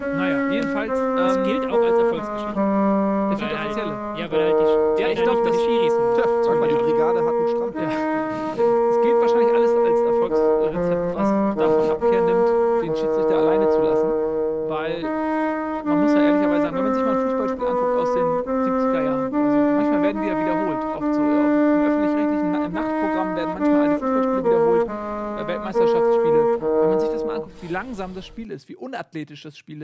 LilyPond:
\new Staff \with { instrumentName = "bassoon" } { \time 4/4 \tempo 4 = 70 cis'4 c'4 ais8 gis8 g4 | gis4 dis4 ais2~ | ais4 dis'4 ais2 | dis8 f8 g8 dis8 ais4 dis4~ |
dis4. dis'4 d'4 c'8~ | c'8 b4 c'4 d'4 dis'8~ | dis'8 d'2 dis'4 d'8 | c'8 ais8 gis4 ais4 dis4 | }